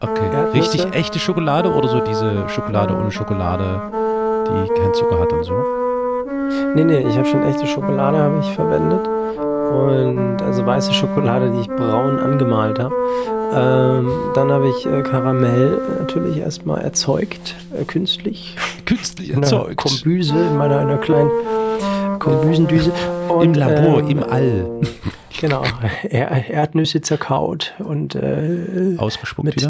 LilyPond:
\new Staff \with { instrumentName = "bassoon" } { \time 4/4 \tempo 4 = 77 a4 gis4 a4 gis8 fis8 | gis4 a4 ais4 b4 | cis'4 d'4 g4 a4 | d4 g2 c'4~ |
c'8 b8 a4 b4 c'4~ | c'4 f2.~ | f2 a4 ais8 a8 | g8 dis8 f2 ais,4 | }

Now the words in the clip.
Okay. Erdnüsse. Richtig echte Schokolade oder so diese Schokolade ohne Schokolade, die kein Zucker hat und so? Nee, nee, ich habe schon echte Schokolade habe ich verwendet. Und also weiße Schokolade, die ich braun angemalt habe. Ähm, dann habe ich äh, Karamell natürlich erstmal erzeugt, äh, künstlich. Künstlich erzeugt. Kombüse, in meiner einer kleinen Kombüsendüse. Und, Im Labor, ähm, im All. Genau, er Erdnüsse zerkaut und äh, Ausgespuckt mit wieder?